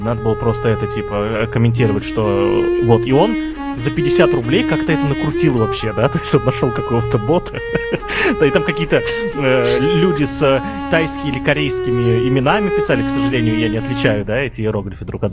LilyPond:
\new Staff \with { instrumentName = "viola" } { \time 4/4 \tempo 4 = 135 gis'1 | cis'8 dis'8 f'2 dis'4 | cis'8 dis'8 f'4 dis'4 cis'8 dis'8 | f'8 g'8 gis'2.~ |
gis'4 ais'4 gis'2 | ais'4 gis'2 cis'4~ | cis'2 fis'2 | gis'4 cis'4 dis'4 cis'4 | }